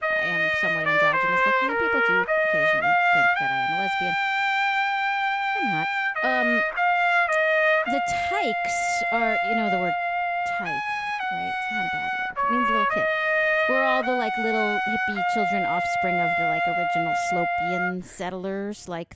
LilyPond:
\new Staff \with { instrumentName = "trumpet" } { \time 4/4 \tempo 4 = 107 dis''4. d''8 c''4 ais'4 | dis''4 f''4 g''2~ | g''2. dis''4 | f''4 dis''4 f''2~ |
f''2. gis''4 | fis''2 cis''4 dis''4~ | dis''4 fis''2 f''4~ | f''1 | }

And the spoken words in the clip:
I am somewhat androgynous looking, and people do occasionally think that I am a lesbian. I'm not. Um, the tykes are, you know, the word tyke, right? It's not a bad word. It means little kid. We're all the like little hippie children, offspring of the like original Slopian settlers, like